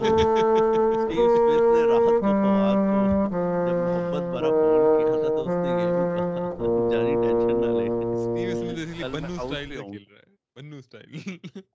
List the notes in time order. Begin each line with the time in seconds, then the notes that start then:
0.00 A3
1.15 A#3
2.21 G3
3.30 F3
4.38 D#3
5.44 F3
6.58 A#2